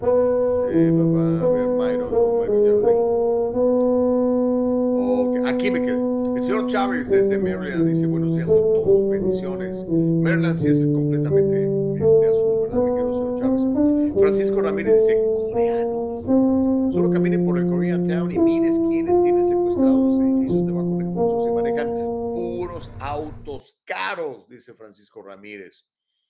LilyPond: \new Staff \with { instrumentName = "tuba" } { \time 4/4 \tempo 4 = 85 b4 e4 b4 ais8 gis8 | ais4 b2.~ | b2 g8 fis8 e4 | a8 g8 fis4 e4 d4 |
g4 a4 b4 c'8 d'8 | g4 a4 ais4 c'4 | f2 e'4 f'4 | c'4 f4 ais2 | }